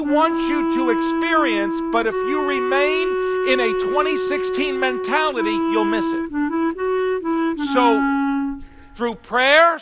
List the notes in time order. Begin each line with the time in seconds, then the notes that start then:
0.00 D4
0.22 E4
2.08 F#4
5.35 E4
6.29 D4
6.49 E4
6.75 F#4
7.20 E4
7.56 D4
7.64 C#4